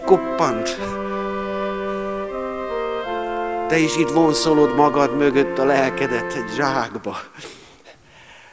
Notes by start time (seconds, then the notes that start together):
0.00 C4 E4 C5 E5
0.37 F4
0.76 G3 G4 B4 D5
2.27 C4 C5 D#5
2.68 A#3
3.03 A3 F4 F5
3.79 A#3 A#4 D5
4.58 A#2
5.30 F3 A4 C5
6.45 D#4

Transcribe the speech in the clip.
koppant te is itt vonszolod magad mögött a lelkedet egy zsákba.